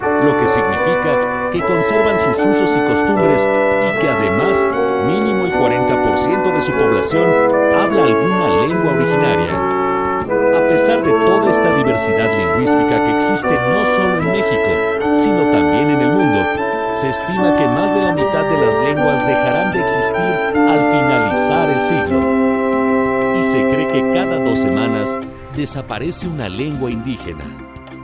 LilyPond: <<
  \new Staff \with { instrumentName = "trumpet" } { \time 4/4 \tempo 4 = 76 d''2 e''4 fis''4 | e''2 fis''2 | b'4 e''8 d''8 cis''4 b'4 | a'4 b'4 cis''8 d''8 e''4 |
fis''4 d''4 e''4 fis''4~ | fis''8 g''8 a''2 ais''4 | g''4 a''8 g''8 f''4 g''4 | e''1 | }
  \new Staff \with { instrumentName = "horn" } { \time 4/4 a'4 b'4 a'2 | b'4 a'8 g'8 fis'2~ | fis'4 e'4. a'8 gis'4 | fis'4 e'2 a'4~ |
a'4 b'4 a'2~ | a'2 d''2~ | d''4 a'2 g'4~ | g'1 | }
  \new Staff \with { instrumentName = "trombone" } { \time 4/4 fis'2 e'4 d'4~ | d'4 cis'2 d'4~ | d'8 cis'8 b4 cis'8 d'8 e'8 d'8 | cis'4 b4 a4. e'8 |
d'4 fis'4 e'4 d'4~ | d'4 e'4 fis'4 g'4 | d'4 e'4 d'2 | c'1 | }
  \new Staff \with { instrumentName = "tuba" } { \time 4/4 d'8 cis'8 b4 cis'4 d'4 | g4 a4 ais4 b4~ | b8 a8 gis4 a4 e4 | fis4 gis4 a8 b8 cis'4 |
d'4 b4 cis'4 d'4~ | d'4 cis'4 d'4 g8 a8 | b4 cis'4 d'4 b4 | c'1 | }
>>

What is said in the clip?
lo que significa que conservan sus usos y costumbres y que además mínimo el 40% de su población habla alguna lengua originaria. A pesar de toda esta diversidad lingüística que existe no solo en México, sino también en el mundo, se estima que más de la mitad de las lenguas dejarán de existir al finalizar el siglo. Y se cree que cada dos semanas desaparece una lengua indígena.